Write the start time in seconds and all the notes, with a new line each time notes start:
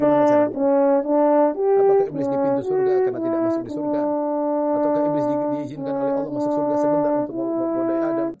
0.00 D4
0.54 C#4
1.03 D4
1.54 G4
2.11 C#4
2.61 F#4
3.12 E4
3.68 D4
5.74 C#4
6.26 D4
7.29 E4